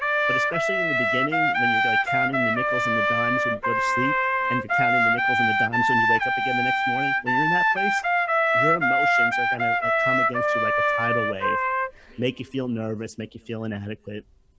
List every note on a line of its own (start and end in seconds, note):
0.00 0.52 D5
0.52 1.30 E5
1.31 1.54 F5
1.54 2.05 G5
2.05 2.31 F5
2.32 2.55 E5
2.55 3.59 D5
3.62 4.66 C5
4.69 5.17 F5
5.17 5.69 G5
5.72 6.19 A5
6.19 7.23 G5
7.25 7.76 A5
7.76 8.02 G5
8.03 8.27 F5
8.27 8.79 E5
8.80 9.31 F5
9.31 9.57 G5
9.58 9.81 F5
9.81 10.32 E5
10.33 11.37 D5
11.40 11.92 C5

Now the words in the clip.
but especially in the beginning when you're like counting the nickels and the dimes when you go to sleep, and you're counting the nickels and the dimes when you wake up again the next morning. When you're in that place, your emotions are gonna like come against you like a tidal wave, make you feel nervous, make you feel inadequate.